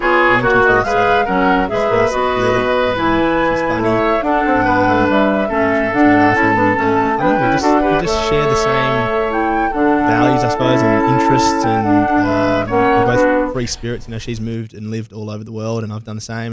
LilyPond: <<
  \new Staff \with { instrumentName = "flute" } { \time 4/4 \tempo 4 = 142 cis''4. dis''8 f''4 fis''4 | e''4 dis''2 gis''4~ | gis''4 e''4 fis''2 | e''2 fis''4 a''4~ |
a''4 g''4 fis''4 e''4~ | e''2 g''4 fis''4~ | fis''4 e''4 a''4. g''8 | fis''4 e''4 fis''4 b'4 | }
  \new Staff \with { instrumentName = "oboe" } { \time 4/4 gis'4 fis'4 b'4 ais'4 | b'1~ | b'4 cis''4 a'4 b'4~ | b'4 a'2.~ |
a'4 b'4 a'8 b'8 cis''4~ | cis''2. a'4~ | a'1~ | a'4 b'4 cis''4 fis'4 | }
  \new Staff \with { instrumentName = "clarinet" } { \time 4/4 f'4 fis'4 gis'4 cis'4 | gis'4 fis'2 e'4~ | e'2 d'2~ | d'4 cis'4 d'4 e'8 d'8 |
cis'4 d'8 e'8 fis'8 g'8 a'4~ | a'2 e'4 d'4~ | d'4 e'2. | d'2 cis'4 d'4 | }
  \new Staff \with { instrumentName = "bassoon" } { \time 4/4 b4 ais4 gis4 fis4 | gis8 ais8 b4 b,4 e4~ | e4 a4 d'8 c'8 b8 a8 | g4 a4 d'4 cis'8 b8 |
a4 b8 cis'8 d'4 a4~ | a2. d4 | d'4 cis'2. | d'4 gis4 ais4 b4 | }
>>